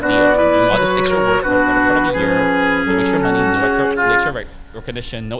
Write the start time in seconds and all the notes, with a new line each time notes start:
0.00 B3 D4 F#4 D5
0.34 E4 B4
0.70 F#3 F#4 C#5
1.09 A#4
1.42 B3 D4 F#4 B4
2.12 F3 C#4 G#4
2.85 F#3 A4
3.22 F#4
3.56 C#3 G#4
3.96 F4